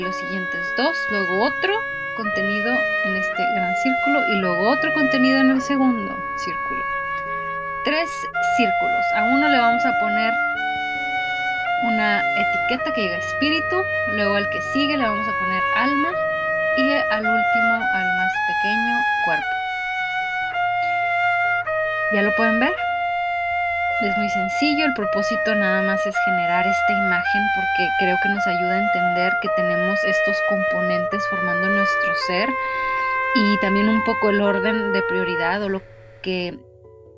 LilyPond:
\new Staff \with { instrumentName = "trumpet" } { \time 4/4 \tempo 4 = 54 cis''2 dis''4 f''4 | dis''4 cis''2~ cis''8 f''8~ | f''4. fis''4 f''4 dis''8~ | dis''4. cis''4 dis''4 f''8 |
fis''8 gis''4 fis''4 f''4 dis''8~ | dis''8 f''2 dis''4 f''8~ | f''8 g''4 f''4 dis''4. | d''4 c''2 ais'4 | }